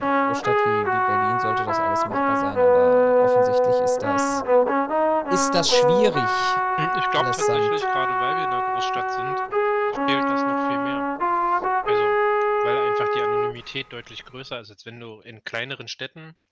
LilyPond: \new Staff \with { instrumentName = "trombone" } { \time 4/4 \tempo 4 = 142 cis'4 gis'4 fis'2 | e'4 cis'4 b2~ | b4. cis'4 b8 cis'8 dis'8~ | dis'8 cis'4 b4 fis'4.~ |
fis'4. gis'4 fis'4.~ | fis'2~ fis'8 gis'4 cis'8~ | cis'2~ cis'8 f'4 fis'8 | gis'1 | }